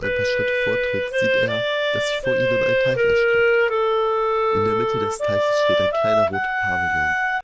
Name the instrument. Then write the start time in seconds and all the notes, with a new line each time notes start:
clarinet
0.02 B4
1.11 C5
1.47 D5
2.23 C5
2.96 A#4
3.69 A4
5.19 D5
5.92 E5
6.32 F#5